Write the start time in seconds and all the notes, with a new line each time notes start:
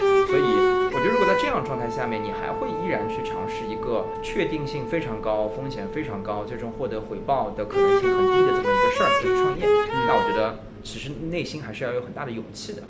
0.00 G4
0.29 F#4
0.92 B4
1.52 A4
7.73 G4
8.02 F#4
8.63 B4
8.94 C#5
9.23 F#4
9.60 G#4
9.89 A#4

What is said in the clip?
所以我觉得，如果在这样状态下面，你还会依然去尝试一个确定性非常高、风险非常高、最终获得回报的可能性很低的这么一个事儿，就是创业。嗯那我觉得其实内心还是要有很大的勇气的。